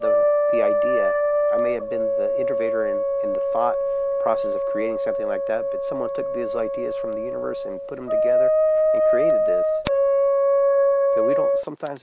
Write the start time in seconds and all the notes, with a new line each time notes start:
0.00 D5
1.79 C#5
8.06 D#5
9.85 C#5